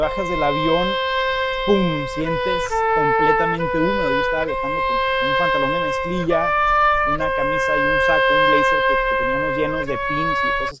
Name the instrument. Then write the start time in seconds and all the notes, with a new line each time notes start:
oboe
0.02 C5
2.24 B4
2.69 A4
3.58 B4
4.47 C5
6.29 D5
7.18 C5
9.86 C#5